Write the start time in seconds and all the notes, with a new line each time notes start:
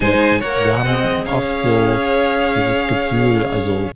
0.00 G#3 D#4 C5 G#5
0.38 A#3 A#4 C#5 F#5
0.84 C4 G#4 D#5
1.25 C#4 C#5 F5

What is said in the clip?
wird. Wir haben oft so dieses Gefühl, also